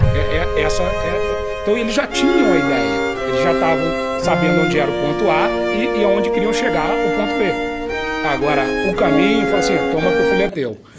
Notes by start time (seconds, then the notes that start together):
0.00 G#3 G#4 C5 D#5
2.09 C#4 F4 G#4 F5
2.63 G4 A#4
3.15 C4 C5 E5
4.22 F3 F4 F5
4.70 A#3 A#4 D5
6.33 D4 F5
7.88 D#4 G5
8.41 C4 G#4 G#5
8.94 C#4 F5
9.49 B3
9.96 A#3 A#4 G5